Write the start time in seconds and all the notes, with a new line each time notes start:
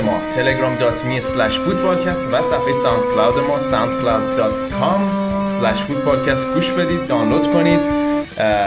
0.02 D#4
1.21 C4
2.36 B3
3.51 C4
4.70 G3
5.91 C4
7.07 D4